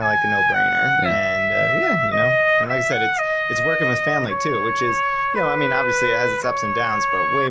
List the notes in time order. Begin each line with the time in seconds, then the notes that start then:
0.00 G#5
0.54 F#5
1.05 E5
2.11 D#5
2.69 E5
2.92 F#5
3.18 D#5
4.29 C#5
5.35 B4
6.42 C#5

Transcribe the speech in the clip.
of like a no brainer. Yeah. And, uh, yeah, you know, and like I said, it's it's working with family too, which is you know I mean obviously it has its ups and downs, but way